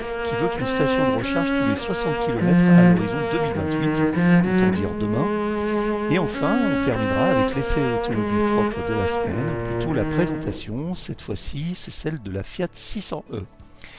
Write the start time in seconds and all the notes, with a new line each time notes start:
0.00 A#3
0.60 C4
1.22 C#4
1.77 A#3
2.40 F3
2.97 A#3
3.55 D#3
4.15 F3
4.44 F#3
4.75 G#3
6.33 C#4
6.94 C4
7.51 A#3
8.14 G#3
8.71 A#3
9.30 A#2
9.89 D#3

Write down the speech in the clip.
qui veut une station de recharge tous les 60 km à l'horizon 2028, autant dire demain. Et enfin, on terminera avec l'essai automobile propre de la semaine, ou plutôt la présentation, cette fois-ci c'est celle de la Fiat 600e.